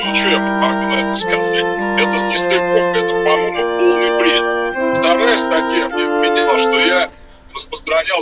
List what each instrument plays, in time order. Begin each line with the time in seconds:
0.00 bassoon G3, saxophone E4, violin A#4, clarinet G5
1.19 bassoon F3, saxophone F4, violin A4, clarinet A5
1.76 bassoon G3, violin A#4
2.35 bassoon F3, violin C5
2.94 violin A4
3.53 bassoon A#3, violin D5, clarinet G5
4.73 bassoon C4, saxophone E4, violin C5
5.31 violin A#4
5.89 bassoon D4, saxophone F4, violin A4, clarinet F5
6.48 bassoon C4, saxophone A4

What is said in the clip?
вот что я могу на это сказать? Это не стыковка, это, по-моему, полный бред. Вторая статья мне вменяла, что я распространял